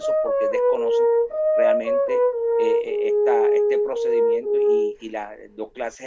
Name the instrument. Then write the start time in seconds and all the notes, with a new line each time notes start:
horn
0.00 D#5
0.26 C#5
0.51 B4
0.76 A#4
1.30 D#5
1.83 C#5
2.07 B4
2.33 A#4
2.86 G#4
3.92 A#4
4.43 G#4